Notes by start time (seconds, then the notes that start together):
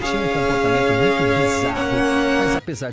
0.00 C#4 G#4 C#5 F5
1.74 A#3 C#4 F#5